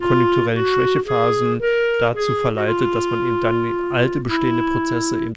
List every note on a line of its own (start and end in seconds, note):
0.00 0.52 F4
0.52 1.04 F#4
1.04 1.57 G#4
1.59 2.12 A#4
2.13 2.53 G#4
2.54 2.65 F#4
2.65 4.25 F4
4.26 5.32 E4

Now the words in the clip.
konjunkturellen Schwächephasen dazu verleitet, dass man eben dann alte bestehende Prozesse eben